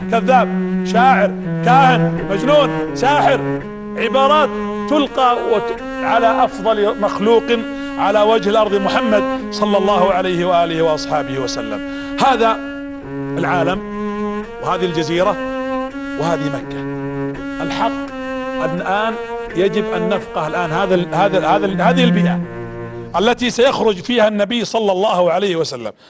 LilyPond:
\new Staff \with { instrumentName = "cello" } { \time 4/4 \tempo 4 = 83 fis2 e4 dis4 | cis4 gis2 ais4 | c'4 cis'2. | c'4 gis4 cis'2~ |
cis'2 cis4 gis4 | ais4 c'4 cis'4 cis4 | cis'4 c'4 ais4 a4 | ais4 dis4 f4 ais,4 | }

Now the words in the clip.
كذاب شاعر كاهن مجنون ساحر. عبارات تلقى وت... على أفضل مخلوق على وجه الأرض محمد صلى الله عليه وآله وأصحابه وسلم. هذا العالم وهذه الجزيرة وهذه مكة. الحق الآن يجب أن نفقه الآن هذا هذا هذا هذه البيئة التي سيخرج فيها النبي صلى الله عليه وسلم.